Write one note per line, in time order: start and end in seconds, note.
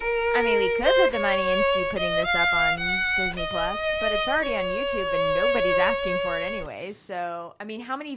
0.00 0.82 A#4
0.82 1.10 C5
1.12 1.95 C#5
1.96 2.24 D#5
2.24 2.77 F5
2.77 3.32 F#5
3.36 4.42 D#5
4.42 6.64 C#5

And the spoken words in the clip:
I mean, we could put the money into putting this up on Disney Plus, but it's already on YouTube and nobody's asking for it anyway So, I mean, how many